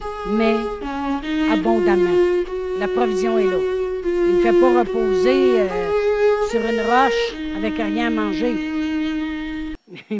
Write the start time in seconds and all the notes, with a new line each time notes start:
0.00 G#4
0.81 C#4
1.22 D#4
1.64 F4
2.47 F#4
4.03 F4
4.86 F#4
5.69 G#4
6.49 A#4
7.31 D#4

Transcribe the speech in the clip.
mais abondamment. La provision est là. Il ne me fait pas reposer euh, sur une roche avec rien à manger. Il